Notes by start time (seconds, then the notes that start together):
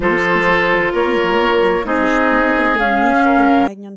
0.00 F3 F4 A4 C5
0.92 A#3 A#4 C#5
1.83 C4 D#4 G#4 D#5
2.78 C#4 F5
3.24 A#4